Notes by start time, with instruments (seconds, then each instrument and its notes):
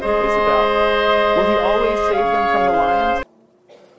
0.00 bassoon G#3, clarinet G#4, oboe C5, flute D#5
2.12 bassoon C#3, oboe C#5, flute F5
2.72 oboe C5